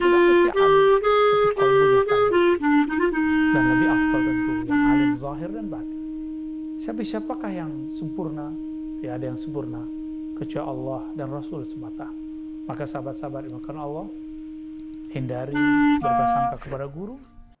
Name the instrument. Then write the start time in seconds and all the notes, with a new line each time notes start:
clarinet
0.00 F4
0.53 G4
1.01 G#4
1.56 G4
2.06 G#4
2.31 F4
2.60 D4
2.87 D#4
2.99 F4
3.11 D#4
4.66 D4
5.17 D#4
15.52 D4
16.01 A#3